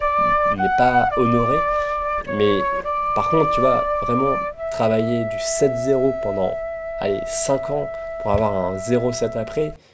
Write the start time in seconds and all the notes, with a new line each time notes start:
0.00 D5
0.56 F#5
1.10 D5
2.26 C#5
2.83 D5
4.51 E5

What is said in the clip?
pas honorée. Mais par contre, tu vois, vraiment travailler du 7-0 pendant allez, 5 ans pour avoir un 0-7 après,